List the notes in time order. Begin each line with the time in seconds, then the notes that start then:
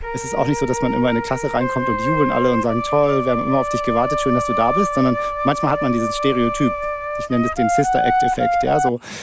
0.02 A#4
1.59 C5
2.67 D5
7.28 D#5
7.55 F5
7.82 F#5
8.37 F5
8.65 F#5